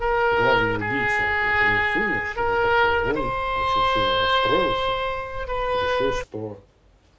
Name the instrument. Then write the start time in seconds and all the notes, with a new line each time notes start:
oboe
0.00 A#4
0.80 G#4
2.36 A#4
3.15 C5
5.47 B4